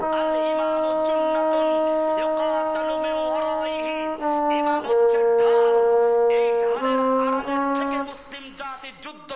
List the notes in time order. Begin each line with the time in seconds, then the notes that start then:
0.00 D#4
4.19 D4
4.85 A#3
6.78 C4
7.43 C#4